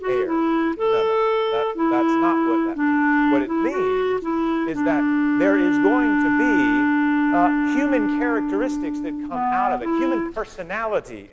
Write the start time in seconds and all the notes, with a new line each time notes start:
0.00 F#4
0.25 E4
0.76 A4
1.75 E4
2.74 D4
3.46 E4
3.70 F#4
4.21 E4
4.72 D4
9.30 B3
9.81 E4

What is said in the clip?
err. No, no. That, that's not what that means. What it means is that there is going to be uh, human characteristics that come out of it, human personality,